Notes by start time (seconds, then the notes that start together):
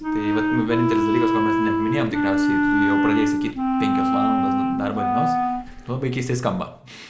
0.00 D#4
0.67 E4
2.10 D4
3.54 C4
4.92 B3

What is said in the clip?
Tai vat, nu, vienintelis dalykas, ko mes nepaminėjom, tikriausiai jau pradėjai sakyti 5 valandas darbo dienos, tu labai keistai skamba.